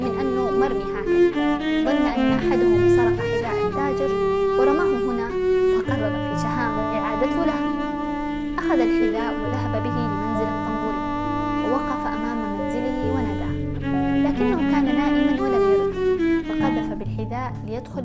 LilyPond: \new Staff \with { instrumentName = "viola" } { \time 4/4 \tempo 4 = 113 g'2 f'8 d'8 dis'8 d'8 | c'8 f'4. ais'8 gis'8 g'4~ | g'2 fis'4 d'4~ | d'1~ |
d'16 e'4 d'2~ d'8.~ | d'1~ | d'2 cis'4 b8 cis'8 | d'4 g'4 fis'8 e'8 dis'4 | }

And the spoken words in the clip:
من أنه مرمي هكذا. ظن أن أحدهم سرق حذاء التاجر ورماه هنا فقرر في شهامة إعادته له. أخذ الحذاء وذهب به لمنزل الطنبوري ووقف أمام منزله وناداه. لكنه كان نائما ولم يرد فقذف بالحذاء ليدخل